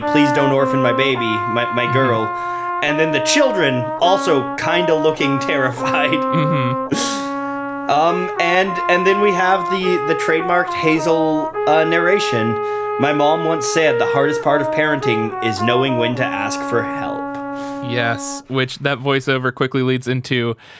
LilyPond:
\new Staff \with { instrumentName = "trombone" } { \time 4/4 \tempo 4 = 104 d'4 c'4 f'2~ | f'4 dis'2 cis'4 | dis'4 cis'4 c'2 | cis'2 gis'8 fis'8 f'4~ |
f'4 gis'4 fis'8 f'8 dis'4 | gis'1 | ais'4 dis'4 gis'8 fis'8 f'8 dis'8 | cis'1 | }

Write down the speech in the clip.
Please don't orphan my baby, my my mm-hmm. girl." And then the children also kind of looking terrified. Um, and and then we have the the trademarked Hazel uh, narration. My mom once said the hardest part of parenting is knowing when to ask for help. Yes, which that voiceover quickly leads into